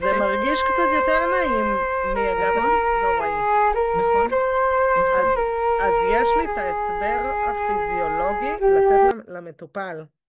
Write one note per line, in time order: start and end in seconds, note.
0.00 2.15 C5
2.15 3.19 A#4
3.19 3.73 G#4
3.74 4.28 A#4
4.31 5.36 C5
5.36 6.43 A#4
6.43 8.58 G#4
8.59 9.11 G4